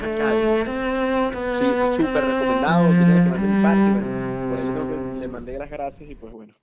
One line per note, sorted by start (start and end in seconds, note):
0.00 0.66 A3
0.66 1.33 C4
1.33 2.00 B3
2.01 2.67 C4
2.67 3.33 F3
3.37 3.99 G3
3.99 5.33 C3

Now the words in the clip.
Academy, sí. Sí, súper recomendado. Díganle que mande mi parte y bueno, por él le tengo que le mandé las gracias y pues bueno,